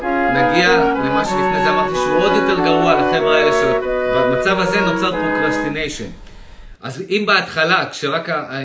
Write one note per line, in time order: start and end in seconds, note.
0.00 0.31 C#4
0.00 0.31 F4
0.00 0.64 G#4
0.00 0.63 F5
0.31 0.63 B3
0.31 0.63 D#4
0.63 0.96 A#3
0.63 1.26 C#4
0.63 0.94 A#4
0.63 0.95 F#5
0.94 1.28 G#3
0.94 1.26 B4
0.94 1.25 G#5
1.25 1.91 F#3
1.25 4.77 F#4
1.25 1.90 C#5
1.25 1.88 A5
1.91 2.23 B3
1.91 2.56 B4
1.91 2.56 G#5
2.24 2.54 C#4
2.54 3.17 D4
2.54 2.86 A4
2.54 3.18 F#5
2.86 3.18 B4
3.17 3.81 A#3
3.17 3.80 C#5
3.17 3.82 E5
3.80 4.45 B3
3.80 4.44 B4
3.80 4.48 D#5
4.46 5.10 F#3
4.46 5.10 A#4
4.46 5.10 C#5
4.80 5.10 E4
5.10 5.76 G#3
5.10 5.74 D#4
5.10 5.75 G#4
5.10 5.73 B4